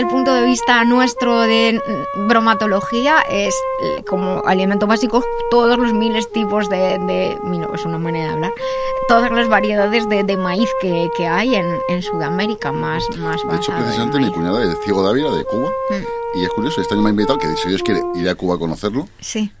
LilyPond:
\new Staff \with { instrumentName = "saxophone" } { \time 4/4 \tempo 4 = 105 f'4 ais'4 c''4 cis''4~ | cis''2 c''4 gis'4~ | gis'4 ais'2 gis'4~ | gis'2 ais'4 c''4~ |
c''4 gis'4 cis''8 c''8 ais'4 | c''4 gis'4 ais'4 gis'4~ | gis'2~ gis'8 ais'8 c''4 | ais'2 a'4 f'4 | }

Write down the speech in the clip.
el punto de vista nuestro de bromatología, es como alimento básico todos los miles tipos de, de mira, es una manera de hablar, todas las variedades de, de maíz que, que hay en, en Sudamérica, más, más De hecho, precisamente mi cuñada es ciego de Ávila, de Cuba. Mm. Y es curioso, este año me ha invitado, que si Dios quiere, iré a Cuba a conocerlo, Sí.